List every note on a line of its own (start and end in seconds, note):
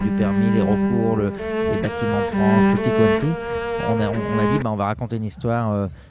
0.00 1.37 G3
1.37 1.84 A3
1.86 2.32 A#3
2.32 2.77 G3
2.77 3.21 A3
3.21 4.13 A#3
4.16 4.62 G#3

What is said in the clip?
du permis, les recours, le, les bâtiments de France, tout est quanti, on a, on a dit bah, on va raconter une histoire, euh,